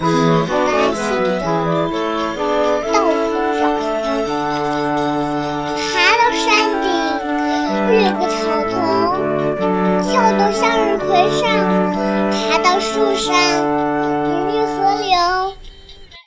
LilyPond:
<<
  \new Staff \with { instrumentName = "flute" } { \time 4/4 \tempo 4 = 127 b'8 cis''8 d''4 e''4. d''8 | cis''4 d''4 e''4 fis''4 | e''4 fis''2.~ | fis''16 a''2 g''4 fis''8.~ |
fis''16 e''8 fis''16 g''16 e''2 d''8.~ | d''4~ d''16 e''2 d''8.~ | d''4~ d''16 e''2~ e''8. | fis''1 | }
  \new Staff \with { instrumentName = "clarinet" } { \time 4/4 gis'4 fis'4 b'4 gis'4 | a'4 gis'4 a'2~ | a'1~ | a'1~ |
a'16 b'4 a'4. g'8 fis'8.~ | fis'16 a'4 b'4 a'8 e'8 fis'8.~ | fis'16 a'4 b'4 a'4.~ a'16~ | a'1 | }
  \new Staff \with { instrumentName = "saxophone" } { \time 4/4 e'4 d'8 cis'8 b4 e'4~ | e'4 d'4 e'4. d'8~ | d'8 cis'8 d'2.~ | d'4~ d'16 e'2 d'8.~ |
d'2~ d'16 cis'4 a8.~ | a16 d'2 cis'4 a8.~ | a16 d'2. cis'8. | d'1 | }
  \new Staff \with { instrumentName = "cello" } { \time 4/4 e4 b8 a8 gis8 fis8 e4 | a4 b4 cis'4 d'4 | a4 d2.~ | d16 d'4 cis'2 d'8.~ |
d'16 g4 a4 a,4 d8.~ | d16 fis4 g4 a4 d8.~ | d16 fis4 g4 a4.~ a16 | d1 | }
>>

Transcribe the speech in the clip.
嗯他担心的到处找，爬到山顶，越过草丛，跳到向日葵上，爬到树上，沿着河流。